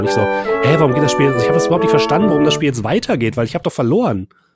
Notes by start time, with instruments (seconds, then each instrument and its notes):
0.00 tuba G3, trombone D4, horn B4, trumpet G5
0.44 tuba A3, trombone C#4, horn A4, trumpet E5
0.65 horn G4
0.87 tuba B3, trombone D4, horn F#4, trumpet D5
1.32 tuba G#3, trombone B3, horn E4
1.75 tuba A3, trombone A3, trumpet C#5
2.16 tuba D3, horn F#4, trumpet D5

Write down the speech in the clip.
Und ich so, hä, warum geht das Spiel? Also ich habe das überhaupt nicht verstanden, warum das Spiel jetzt weitergeht, weil ich habe doch verloren.